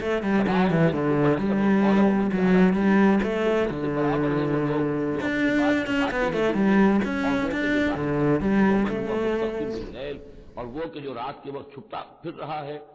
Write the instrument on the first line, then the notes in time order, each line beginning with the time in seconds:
cello
0.00 A3
0.22 G3
0.47 F#3
0.70 E3
0.92 D3
1.38 G3
2.32 F#3
2.73 G3
3.23 A3
3.69 D3
5.20 D4
5.86 C#4
6.11 B3
6.32 A3
6.54 G3
7.04 C#4
7.51 D4
7.94 D3
8.40 G3
8.88 A3